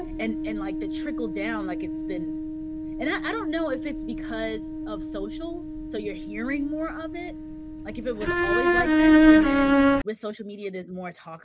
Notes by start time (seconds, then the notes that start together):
0.00 D#4
8.26 F4
8.84 D#4
9.42 C#4